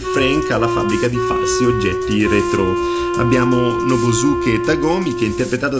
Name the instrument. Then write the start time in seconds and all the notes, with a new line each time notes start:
clarinet
0.00 F#4
0.56 F4
1.10 F#4
2.20 F4